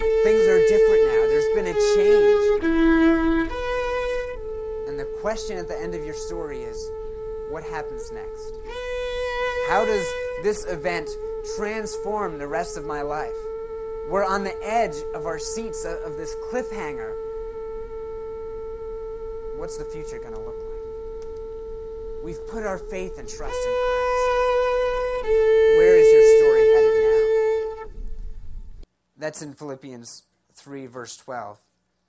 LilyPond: \new Staff \with { instrumentName = "viola" } { \time 4/4 \tempo 4 = 69 a'2 gis'4 e'4 | b'4 a'2.~ | a'2 b'2 | a'1~ |
a'1~ | a'1~ | a'2. b'4~ | b'4 a'2. | }